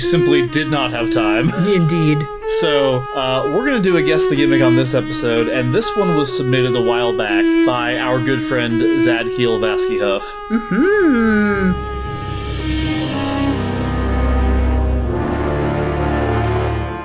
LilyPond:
\new Staff \with { instrumentName = "viola" } { \time 4/4 \tempo 4 = 124 f'4 dis'4 e'4 gis'4~ | gis'4 a'4 gis'2 | fis'4 e'4 dis'2 | gis'4 fis'2 e'4 |
dis'2 e'4 fis'4~ | fis'4 gis'2.~ | gis'2 dis'4 cis'4 | b1 | }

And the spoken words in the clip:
simply did not have time. Indeed. So uh, we're going to do a guess the gimmick on this episode, and this one was submitted a while back by our good friend Zadkiel Vaskyhuff. Hmm.